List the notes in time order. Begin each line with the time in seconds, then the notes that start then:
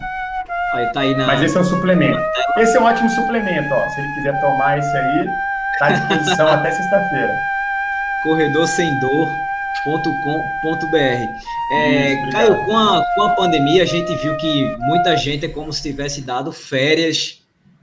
0.00 F#5
0.48 F5
0.95 D#5
1.45 C#5
1.93 D#5
2.38 F5
2.86 G5
3.35 G#5
4.31 G5
4.76 F5
5.24 G5
11.44 A#5
11.93 G#5
12.84 F5
13.83 D#5
14.78 F5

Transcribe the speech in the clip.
Aí tá aí na... Mas esse é o suplemento. Esse é um ótimo suplemento, ó. Se ele quiser tomar esse aí, tá à disposição até sexta-feira. Corredor sem dor .com.br. É, Caio, com a, com a pandemia, a gente viu que muita gente é como se tivesse dado férias